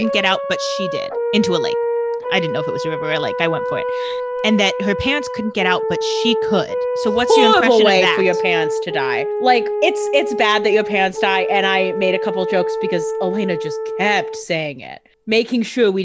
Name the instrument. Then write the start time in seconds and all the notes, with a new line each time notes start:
horn
0.00 C#5
1.12 A#4
2.23 B4
5.57 A4
6.68 B4
7.80 A4
8.88 G#4
11.14 A4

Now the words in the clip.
didn't get out, but she did into a lake. I didn't know if it was a river or a lake. I went for it. And that her parents couldn't get out, but she could. So what's your horrible impression way of that? for your parents to die. Like it's it's bad that your parents die. And I made a couple jokes because Elena just kept saying it, making sure we